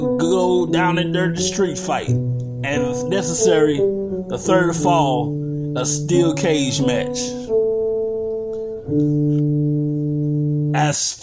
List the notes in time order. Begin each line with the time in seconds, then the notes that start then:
0.00 B3
0.67 E3
1.37 F#3
2.07 B2
2.73 B3
3.38 A3
3.77 G3
4.09 F#3
4.45 E3
4.77 D3
6.12 C#4
6.80 B3
7.47 A3
8.88 D3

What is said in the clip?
good old down and dirty street fight. And if necessary, the third fall, a steel cage match. As,